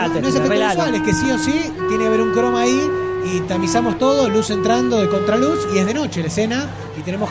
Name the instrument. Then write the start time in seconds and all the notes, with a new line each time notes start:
clarinet
0.00 E4
0.20 F#4
0.75 D#4
1.75 F#4
3.48 E4
3.98 A4
4.48 F#4
4.93 G#4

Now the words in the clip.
no efecto visual, es que sí o sí tiene que haber un croma ahí y tamizamos todo, luz entrando de contraluz y es de noche la escena y tenemos